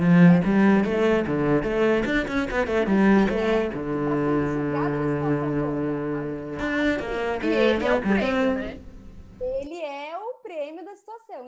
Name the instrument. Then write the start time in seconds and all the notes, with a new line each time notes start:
cello
0.00 F3
0.44 G3
0.84 A3
1.27 D3
1.63 A3
2.05 D4
2.27 C#4
2.50 B3
2.67 A3
2.86 G3
3.29 A3
3.74 D3
6.59 D4
6.99 A#3
7.42 A3
7.81 B3
8.04 G3
8.21 C4